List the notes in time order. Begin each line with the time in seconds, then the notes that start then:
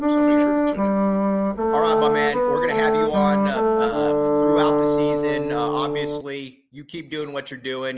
0.00 D4
0.76 G3
1.56 A3
2.32 B3
2.69 A3
3.12 G3
3.53 A3
3.90 D3